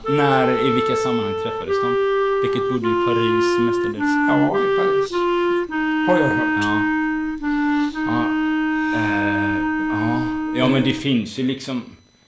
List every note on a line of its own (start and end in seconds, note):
0.03 1.66 A4
1.66 2.79 G4
2.81 3.94 F4
3.96 4.51 D4
4.51 5.07 G4
5.09 5.66 F4
5.68 7.38 D#4
7.38 7.91 D4
7.91 11.02 D#4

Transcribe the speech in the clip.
När, i vilka sammanhang träffades de? Vilket bodde ju i Paris mestadels. Ja, i Paris. Har jag hört. Ja. Ja. Eh, ja. Ja, men det finns ju liksom